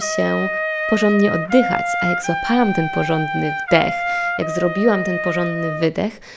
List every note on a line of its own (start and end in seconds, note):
0.00 1.46 D#5
1.49 2.23 F5
2.23 3.67 G5
3.67 4.40 F5
4.40 5.86 D#5